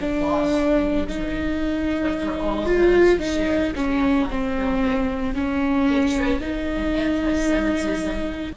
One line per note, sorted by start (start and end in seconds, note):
0.00 1.07 D4
1.08 2.65 D#4
2.65 3.19 F4
3.19 3.73 D#4
3.75 4.29 C#4
4.29 5.34 C4
5.34 6.40 C#4
6.40 8.53 D#4